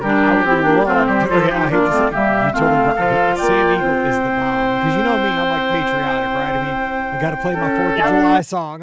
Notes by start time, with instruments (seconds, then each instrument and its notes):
0.00 bassoon G3, clarinet D4, oboe G4, flute A#4
0.43 bassoon C4, clarinet E4, flute G4
0.61 bassoon A#3, clarinet D4
0.85 bassoon A3, clarinet C4, oboe F4, flute C5
1.05 bassoon G3, oboe G4
1.28 bassoon F3, clarinet F4, oboe A4
1.49 clarinet D#4, oboe G4
1.69 bassoon A#3, clarinet D4, oboe F4, flute D5
1.89 bassoon A3, clarinet C4
2.10 bassoon G3, clarinet A#3, oboe G4, flute E5
2.52 bassoon A3, clarinet C4, oboe F4, flute F5
2.95 bassoon F3, clarinet F4, oboe A4
3.35 bassoon A#3, oboe D5, flute G5
3.78 bassoon C4, oboe C5
4.22 clarinet E4
7.53 bassoon C#4, oboe A4
7.98 clarinet D4, bassoon D4, flute F#5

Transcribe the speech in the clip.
Now I would love to. Okay, I hate to say you totally brought Sam Eagle is the bomb because you know me. I'm like patriotic, right? I mean, I got to play my Fourth Yep. of July song.